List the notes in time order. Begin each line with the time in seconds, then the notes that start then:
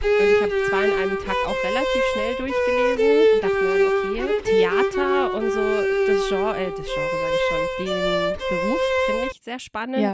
0.02 G#4
0.49 G4
1.26 B4
1.47 C5
2.48 B4
2.96 A4
3.42 G4
4.19 F#4
4.26 G#4
4.45 A4
4.70 G4
4.93 F#4
5.39 G4
6.87 C5
7.85 D5
8.39 C5